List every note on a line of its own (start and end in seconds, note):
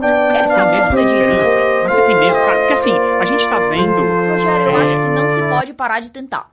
0.00 0.91 B3
0.00 0.91 D4
0.00 0.92 D5
0.00 0.48 G5
0.49 0.96 F5
0.91 1.38 C4
0.91 1.85 G4
0.91 3.27 C5
0.91 1.87 D#5
1.42 1.89 A#3
1.87 2.82 A3
1.87 5.39 F4
1.87 2.34 F5
2.34 2.81 D#5
2.82 3.76 A#3
2.82 3.75 D5
3.29 3.74 A#4
3.74 4.70 F3
3.74 5.61 A4
3.74 4.71 C5
4.70 5.61 D3
4.70 5.61 D5
5.39 5.61 E4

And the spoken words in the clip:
Mas essa você tem é a mesmo força essa disso, esperança? né? Mas você tem mesmo, Não. cara? Porque assim, a gente tá vendo. Rogério, eu É. acho que não se pode parar de tentar.